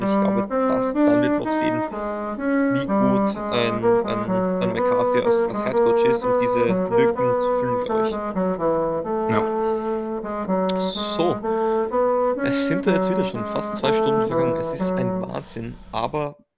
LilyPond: \new Staff \with { instrumentName = "bassoon" } { \time 4/4 \tempo 4 = 126 g4 c'4 d'4 dis'4 | gis4 cis'4 g4 gis4 | ais8 gis8 fis4 b4 ais8 gis8 | ais4 b4 fis8 ais8 b4~ |
b8 a8 gis8 fis8 e4 a4~ | a4. gis8 fis4 gis4 | a4 b4 cis'4 fis4 | gis4 a4 e4 fis4 | }